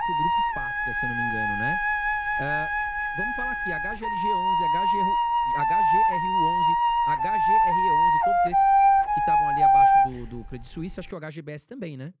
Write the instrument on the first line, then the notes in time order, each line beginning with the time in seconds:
flute
0.00 A#5
0.52 G#5
4.02 A#5
5.59 A5
6.11 A#5
7.18 A5
7.70 A#5
8.22 F5
8.51 G5
9.05 G#5
9.58 G5